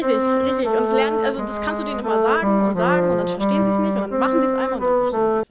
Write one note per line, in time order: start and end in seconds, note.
0.01 0.64 C4
0.64 1.32 A3
1.37 2.03 G#3
2.03 2.37 A3
2.41 2.74 G3
2.74 3.38 F3
3.38 4.06 G3
4.10 4.78 C4
4.79 5.11 B3
5.11 5.43 A3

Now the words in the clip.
Richtig, richtig. Und es lernen, also das kannst du denen immer sagen und sagen und dann verstehen sie es nicht und dann machen sie es einmal und dann verstehen sie es.